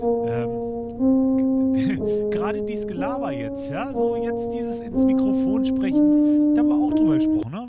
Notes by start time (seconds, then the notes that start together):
0.00 A#3
0.99 C4
1.99 G#3
2.96 C#4
3.93 A#3
4.94 C4
5.91 D4
6.90 D#4